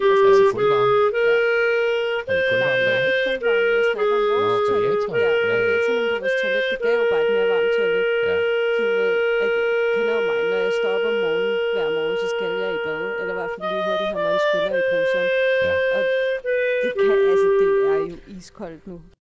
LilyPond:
\new Staff \with { instrumentName = "clarinet" } { \time 4/4 \tempo 4 = 106 g'4 gis'4 ais'2 | c''2 ais'4 gis'4~ | gis'4 ais'2 c''4 | ais'1~ |
ais'1~ | ais'1 | dis''4 d''4 c''2~ | c''4 b'4 g'2 | }